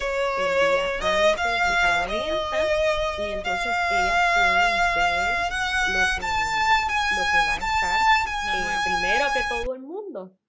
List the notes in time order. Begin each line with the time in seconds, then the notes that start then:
0.00 C#5
1.00 D#5
1.37 F5
2.08 D#5
3.44 F5
5.50 F#5
6.21 A5
6.88 G#5
7.61 A5
8.26 G#5